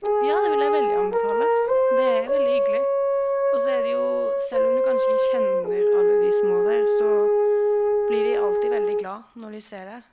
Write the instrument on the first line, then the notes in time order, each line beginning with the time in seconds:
horn
0.02 G#4
1.12 A#4
1.67 C5
2.26 C#5
4.51 C5
5.64 G#4